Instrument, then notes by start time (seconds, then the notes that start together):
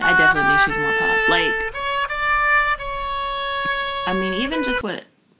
oboe
0.00 F#4
0.34 G4
0.68 A4
1.73 C#5
2.08 D5
2.78 C#5
4.51 B4